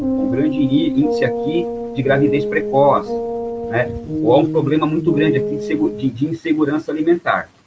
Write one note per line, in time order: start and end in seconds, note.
0.00 1.02 C4
1.02 2.03 A#3
2.06 3.06 G#3
3.06 4.05 A#3
4.05 5.07 D#3
5.07 6.08 G#3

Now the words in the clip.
um grande índice aqui de gravidez precoce, né? ou há um problema muito grande aqui de, insegurança alimentar.